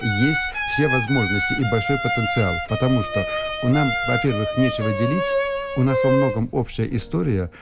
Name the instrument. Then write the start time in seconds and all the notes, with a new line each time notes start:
violin
0.00 F#5
0.54 G#5
1.07 F#5
1.61 F5
2.68 D#5
3.72 F5
4.28 D#5
4.80 C#5
5.86 C5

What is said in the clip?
есть все возможности и большой потенциал. Потому что у нам, во-первых, нечего делить, у нас во многом общая история,